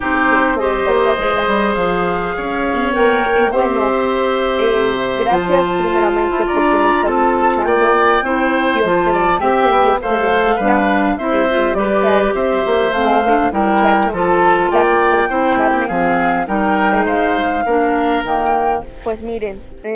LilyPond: <<
  \new Staff \with { instrumentName = "flute" } { \time 4/4 \tempo 4 = 102 c''4 dis''2 f''4~ | f''4 g''4 e''2~ | e''4 a''2 ais''4 | a''4 g''2 a''4 |
g''4 f''2 e''4 | d''4 e''4 f''4 g''4 | a''4 g''2 f''4 | g''4 f''2 g''4 | }
  \new Staff \with { instrumentName = "oboe" } { \time 4/4 g'4 c''2. | cis''2 c''2~ | c''2. d''4 | a'4 d''4 c''4. d''8 |
e''4 c''4 b'4 c''4 | b'4 c''2 ais'4 | a'4 d''4 c''8 g'8 gis'4 | ais'4 c''4 ais'2 | }
  \new Staff \with { instrumentName = "clarinet" } { \time 4/4 dis'4 g'4 gis'2~ | gis'4 ais'4 g'2~ | g'4 f'2.~ | f'2 e'4 f'4 |
g'4 a'4 d'4 e'8 f'8 | g'2 c'8 d'8 e'4 | f'2 e'4 c'4 | dis'2 d'4 ais4 | }
  \new Staff \with { instrumentName = "bassoon" } { \time 4/4 c'4. ais8 gis8 g8 f4 | cis'4 ais4 c'2 | c4 f4 f'8. e'16 d'4 | c'4 ais4 c'4 f4 |
c'8 b8 a4 g4 c'4 | g4 c'8 ais8 a4 g4 | f4 ais4 c'4 f4 | g4 gis4 ais4 dis4 | }
>>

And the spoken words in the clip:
de joven verdadera. Y, bueno, eh, gracias primeramente porque me estás escuchando. Dios te bendice, Dios te bendiga, eh, señorita y, joven, muchacho. Gracias por escucharme. Eh, pues miren,